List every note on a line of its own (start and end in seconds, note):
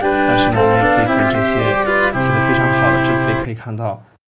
0.00 0.53 G3
0.00 0.54 D4
0.00 0.52 B4
0.00 0.53 G5
0.52 0.80 A3
0.52 0.80 C4
0.52 1.05 A4
0.52 1.07 F5
0.80 1.07 B3
0.80 1.06 D4
1.06 1.60 C4
1.06 1.19 E4
1.06 1.32 G4
1.06 1.59 E5
1.22 1.34 F4
1.32 1.86 G4
1.32 1.85 C5
1.59 2.13 G3
1.59 2.12 D5
1.86 2.11 F4
1.86 2.12 B4
2.11 3.45 C3
2.11 3.43 E4
2.11 3.45 G4
2.11 3.45 C5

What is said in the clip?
但是呢，我们也可以从这些写的非常好的致辞里可以看到，